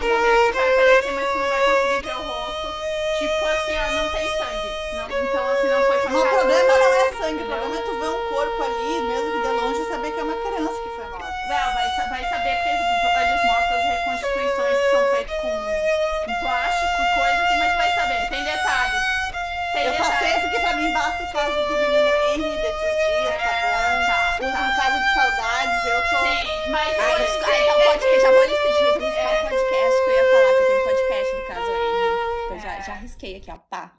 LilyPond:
\new Staff \with { instrumentName = "violin" } { \time 4/4 \tempo 4 = 59 ais'8 c''8 cis''4 dis''2~ | dis''4 cis''4 c''4 ais'4~ | ais'2. fis''4 | f''2 cis''4 dis''4 |
f''2 fis''4 f''4~ | f''4 d''4 dis''4 f''4 | g''4 f''4 dis''4 d''8 c''8 | d''8 dis''8 c''2 ais'4 | }